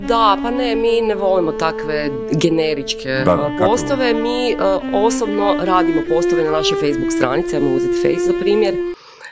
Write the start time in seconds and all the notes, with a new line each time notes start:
0.00 C#4
0.85 A3
3.14 D4
4.80 C4
5.24 D4
5.64 E4
6.06 F4
6.45 G4
6.88 E4
7.29 F4